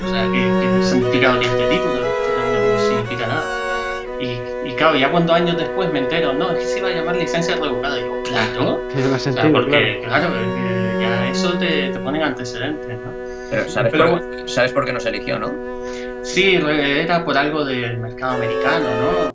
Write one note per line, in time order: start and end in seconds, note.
0.00 1.02 F#3
0.00 2.01 F#4
0.00 1.03 A#4
0.00 1.01 C#5
1.01 2.03 B3
1.01 3.05 B4
1.01 2.02 D#5
2.01 2.53 A#3
2.01 3.02 G#4
2.01 3.04 E5
2.55 3.04 G#3
3.04 4.06 A#3
3.04 19.30 F#4
3.04 4.05 C#5
3.04 4.06 F#5
4.05 10.15 B3
4.05 10.15 B4
4.05 10.16 D#5
10.15 12.19 F#3
10.15 12.18 A#4
10.15 12.20 C#5
12.18 18.30 B3
12.18 18.28 B4
12.18 18.29 D#5
18.28 19.30 C4
18.28 19.29 A4
18.28 18.80 C#5
18.81 19.30 D#5